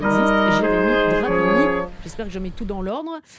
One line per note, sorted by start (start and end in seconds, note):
0.00 0.62 G3
0.00 1.24 D#4
0.00 0.62 A#4
0.00 0.62 D#5
0.62 1.25 G#3
0.62 1.86 G#4
0.62 1.24 C5
1.24 1.89 F3
1.24 1.87 C#4
1.24 1.86 C#5